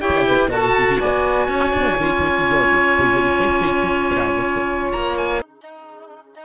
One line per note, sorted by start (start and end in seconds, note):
0.00 0.49 E4
0.00 0.49 G4
0.00 0.25 C#5
0.00 0.49 G5
0.26 0.49 B4
0.49 0.98 F#4
0.49 1.98 F#4
0.49 0.98 A4
0.49 1.00 A5
0.99 1.48 B3
0.99 1.48 D5
0.99 4.92 G#5
1.48 1.72 C#4
1.48 5.42 C#5
1.72 1.97 D4
1.97 4.92 C#4
1.97 5.42 F4
4.92 5.42 A#3
4.92 5.16 A#5
5.17 5.42 G#5